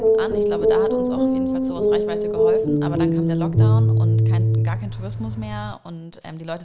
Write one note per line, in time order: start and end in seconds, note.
0.00 0.29 A3
0.30 0.60 G#3
0.61 0.89 A3
0.89 1.15 B3
1.15 1.74 C4
1.78 2.35 G#3
2.35 2.63 A3
2.63 2.93 D3
2.93 3.52 E3
3.54 4.72 A2